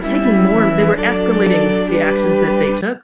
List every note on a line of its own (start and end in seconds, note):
0.00 0.51 G3
0.00 0.95 C#4
0.00 0.94 E4
0.00 0.95 E5
0.51 0.97 E3
0.95 1.89 F#3
0.95 2.81 D4
0.95 1.87 A4
0.95 1.90 D5
1.87 2.81 G3
1.87 2.81 G4
1.87 2.81 B4